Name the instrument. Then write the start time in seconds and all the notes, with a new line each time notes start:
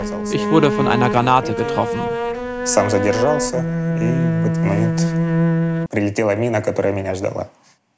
cello
0.00 G#3
1.17 A#3
2.35 B3
3.53 E3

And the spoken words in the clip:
Ich wurde von einer Granate getroffen Прилетела мина, которая меня ждала.